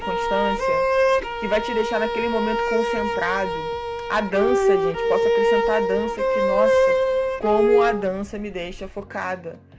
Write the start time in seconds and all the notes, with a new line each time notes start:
0.00 A#4
0.59 C5
1.22 A#4
4.32 G4
4.93 A#4
6.17 C5
7.40 G#4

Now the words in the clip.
constância, que vai te deixar naquele momento concentrado? A dança, gente, posso acrescentar a dança que, nossa, como a dança me deixa focada.